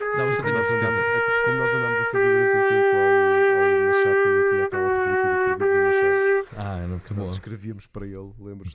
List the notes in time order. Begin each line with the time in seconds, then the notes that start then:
0.00 G#4
0.43 A#4
2.14 G4
4.72 F#4
5.60 G4